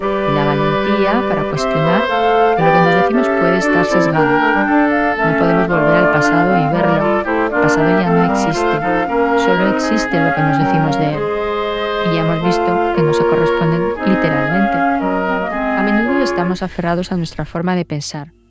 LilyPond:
<<
  \new Staff \with { instrumentName = "flute" } { \time 4/4 \tempo 4 = 116 d''2. e''4 | f''4 g''8 f''8 e''4 d''4 | g''4. f''8 e''4 d''4 | f''4 d''4 c''8 d''8 e''8 f''8~ |
f''2~ f''8 dis''4 f''8 | g''4 f''8 dis''2~ dis''8 | f''4 cis''2 dis''4 | f''4 dis''2 cis''4 | }
  \new Staff \with { instrumentName = "oboe" } { \time 4/4 b'2. c''4~ | c''4 d''4 a'2 | ais'4 a'4. g'8 f'4~ | f'4 ais'8 a'8 g'8 f'8 g'8 a'8 |
ais'8 c''8 a'8 ais'4. gis'4~ | gis'8 ais'4 c''2~ c''8~ | c''4 ais'2 gis'4~ | gis'4 ais'4 gis'2 | }
  \new Staff \with { instrumentName = "clarinet" } { \time 4/4 g'1 | a'4 g'2 fis'8 e'8 | d'2 cis'4 a4 | d'8 c'8 ais8 f'8 e'8 d'4 c'8~ |
c'8 f'8 dis'8 cis'4 dis'4 cis'8~ | cis'4. gis'2~ gis'8 | f'2. dis'4 | cis'4. c'16 ais16 c'4 f'4 | }
  \new Staff \with { instrumentName = "bassoon" } { \time 4/4 g2. c'8 b8 | a4 b4 cis'4 d'8 c'8 | ais8 a16 g16 d'4 a4 d4~ | d4 g4 a8 ais4 a8 |
g8 a8 f8 ais4 c'4 cis'8~ | cis'8 fis4 gis2~ gis8 | a4 ais2 c'4 | cis'4 fis4 gis4 cis4 | }
>>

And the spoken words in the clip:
y la valentía para cuestionar que lo que nos decimos puede estar sesgado. No podemos volver al pasado y verlo. Pasado ya no existe, solo existe lo que nos decimos de él. Y ya hemos visto que no se corresponden literalmente. A menudo estamos aferrados a nuestra forma de pensar